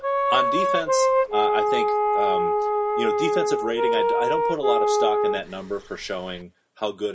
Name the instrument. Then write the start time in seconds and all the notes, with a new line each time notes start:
saxophone
0.00 C#5
0.86 C5
1.28 G#4
3.74 A#4
4.59 G#4